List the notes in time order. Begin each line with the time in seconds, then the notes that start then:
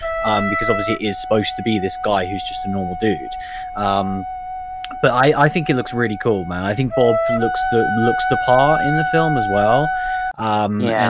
0.00 E5
0.98 F#5
6.89 E5
7.38 F#5